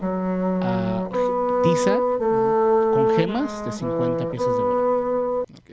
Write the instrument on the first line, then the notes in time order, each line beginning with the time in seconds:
bassoon
0.00 F#3
1.10 B3
2.19 A3
3.26 G#3
3.79 E3
4.36 B3